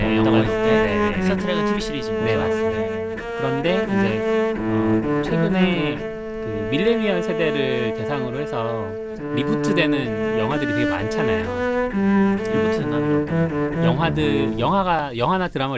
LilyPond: \new Staff \with { instrumentName = "cello" } { \time 4/4 \tempo 4 = 131 a,4 a4 gis8 fis8 gis4 | a2. ais4 | a8 g8 a4 a,4 d8 e8 | fis8 d8 a2.~ |
a1 | d2 a4 d'4 | a4 b4 g4 a4 | d4 e8 d8 e8 d,8 a,4 | }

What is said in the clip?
네, 없다고 연관은 했을 때 없고. 네, 네, 네. 스타 트렉은 TV 시리즈인 거죠. 네, 맞습니다. 네. 그런데 이제 어, 최근에 그 밀레니얼 세대를 대상으로 해서 reboot되는 영화들이 되게 많잖아요. 음, reboot 된다는 게 어떤 의미예요? 영화들 영화가 영화나 드라마